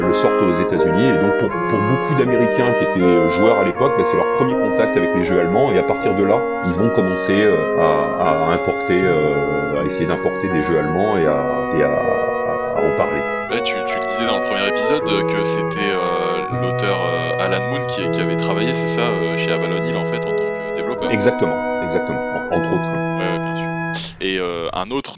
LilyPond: <<
  \new Staff \with { instrumentName = "trumpet" } { \time 4/4 \tempo 4 = 80 gis'4 ais'4 cis''4 dis''4 | f''4 cis''4 dis''4 f''4~ | f''4 dis''2 f''4~ | f''4 cis''2 dis''4~ |
dis''4 e''4 fis''8 e''8 dis''4 | cis''2 dis''2 | e''1 | fis''2 gis''2 | }
  \new Staff \with { instrumentName = "horn" } { \time 4/4 dis'2 gis'4 ais'4 | c''4 ais'4. gis'4. | ais'2 gis'2~ | gis'4 ais'2 b'4~ |
b'2 cis''4. b'8~ | b'4 ais'4 b'2~ | b'1~ | b'1 | }
  \new Staff \with { instrumentName = "trombone" } { \time 4/4 c'4 ais4 f'4 dis'4 | c'4 f'4 dis'4 cis'4~ | cis'2 c'4 cis'4~ | cis'2 fis'2~ |
fis'4 gis'4 fis'4. gis'16 a'16 | gis'4 fis'2. | gis'1 | dis'2 e'2 | }
  \new Staff \with { instrumentName = "tuba" } { \time 4/4 gis4 g4 f4 g4 | a4 ais4 c'4 cis'4 | ais4 fis4 gis4 cis'4 | cis4 fis2 b4 |
ais4 gis4 ais4 b4 | e4 fis4 b,2 | e2. gis4 | b2 e2 | }
>>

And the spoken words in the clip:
le sortent aux États-Unis. Et donc pour pour beaucoup d'Américains qui étaient euh, joueurs à l'époque, ben, c'est leur premier contact avec les jeux allemands. Et à partir de là, ils vont commencer euh, à, à, importer, à essayer d'importer des jeux allemands et à et à, à, en parler quoi. Ouais, tu, tu le disais dans le premier épisode que c'était l'auteur Alan Moon qui, avait travaillé, c'est ça, euh, chez Avalon Hill en fait, en tant que développeur. Exactement, exactement, entre autres. Hein. Ouais, bien sûr. Et euh, un autre